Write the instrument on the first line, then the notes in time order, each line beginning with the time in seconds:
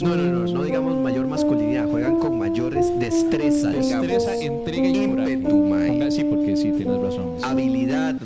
tuba
0.00 F3
0.68 C4
1.35 D4
2.04 E4
2.75 F4
3.08 E4
3.40 D4
3.75 C4
4.08 A#3
4.75 C4
5.44 D4
6.85 B3
7.49 C4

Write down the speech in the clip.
No, masculinos. no, no, no digamos mayor masculinidad, juegan con mayores destreza, Destreza, digamos. entrega y Ímpetu, coraje. Ponga- sí, porque sí, tienes razón. habilidad.